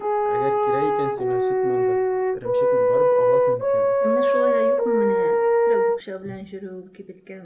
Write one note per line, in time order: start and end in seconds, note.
0.00 1.17 G#4
1.17 2.37 F#4
2.43 3.59 B4
3.59 4.78 C#5
4.78 5.98 A#4